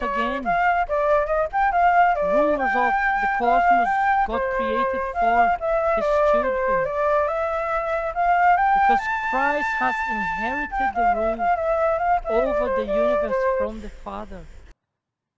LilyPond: \new Staff \with { instrumentName = "flute" } { \time 4/4 \tempo 4 = 140 cis''4 f''4 d''4 dis''8 g''8 | f''4 d''4 g''2 | f''4 g''4 c''2 | f''4 e''4 d''4 c''4 |
d''4 e''2 f''4 | g''4 a''2.~ | a''4 g''8 f''8 e''8 f''8 e''4 | f''8 e''8 d''8 c''8 d''4 c''4 | }